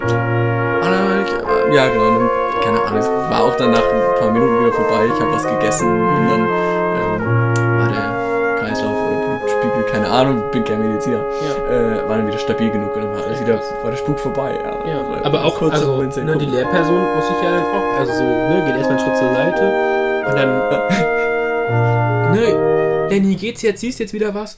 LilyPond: <<
  \new Staff \with { instrumentName = "trumpet" } { \time 4/4 \tempo 4 = 83 ais'2 c''4 cis''4 | dis''2 cis''8 c''8 cis''8 dis''8 | c''2 ais'4 f''4 | gis''2 f''2~ |
f''1~ | f''2. gis''4~ | gis''4 g''4 gis''4 g''4 | f''2. dis''4 | }
  \new Staff \with { instrumentName = "horn" } { \time 4/4 f'2 c''4. ais'8 | a'8 ais'8 c''4 ais'8 a'8 ais'8 c''8 | a'2 f'4 ais'4 | gis'4 c''4 cis''2~ |
cis''1~ | cis''2. ais'4~ | ais'2 c''4 g'4 | c''4 ais'4. gis'8 g'4 | }
  \new Staff \with { instrumentName = "trombone" } { \time 4/4 cis'2 f'2 | fis'4 f'4. dis'8 f'8 fis'8 | f'4 dis'4 cis'2 | dis'4 gis'2.~ |
gis'1~ | gis'2. f'4~ | f'4 dis'2.~ | dis'2 d'4 ais4 | }
  \new Staff \with { instrumentName = "tuba" } { \time 4/4 ais,4 ais4 a4 ais8 cis'8 | c'8 ais8 a4 ais4 dis4 | f2 ais,4 ais4 | c'4 gis4 cis'2~ |
cis'1~ | cis'2. d'4~ | d'4 dis'4 c'4 ais4 | gis4 ais4 ais,4 dis4 | }
>>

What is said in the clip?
und dann, äh, ja, genau, und dann, keine Ahnung, es war auch dann nach ein paar Minuten wieder vorbei, ich habe was gegessen und Mhm. dann ähm, war der Kreislauf oder Blutspiegel, keine Ahnung, bin kein Mediziner, Ja. äh, war dann wieder stabil genug und dann war alles wieder, war der Spuk vorbei. Ja, Ja, aber auch, also, ne, die. Lehrperson muss sich ja dann auch, also so, ne, geht erstmal einen Schritt zur Seite und dann, ne, Lenny, geht's jetzt, siehst jetzt wieder was?